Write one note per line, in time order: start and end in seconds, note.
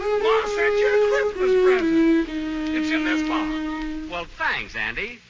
0.00 0.20 G#4
0.20 0.42 A4
0.42 1.33 G#4
1.36 1.80 F#4
1.80 2.25 E4
2.27 4.09 D#4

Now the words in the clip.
Ma sent you a Christmas present. It's in this box. Well, thanks, Andy.